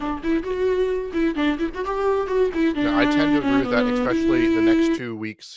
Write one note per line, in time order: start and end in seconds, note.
0.00 0.21 D4
0.23 0.43 E4
0.43 1.11 F#4
1.13 1.35 E4
1.35 1.58 D4
1.58 1.70 E4
1.74 1.85 F#4
1.85 2.27 G4
2.27 2.50 F#4
2.53 2.74 E4
2.74 3.41 D4
3.41 3.63 C#4
3.63 4.08 B3
4.09 4.98 E4